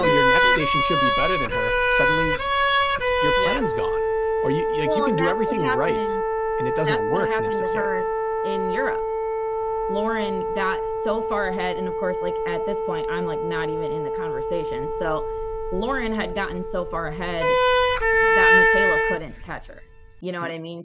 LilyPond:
\new Staff \with { instrumentName = "oboe" } { \time 4/4 \tempo 4 = 100 b'4 cis''4. b'4. | cis''4 b'4 a'2~ | a'1~ | a'1~ |
a'1~ | a'1~ | a'1~ | a'4 b'4 a'2 | }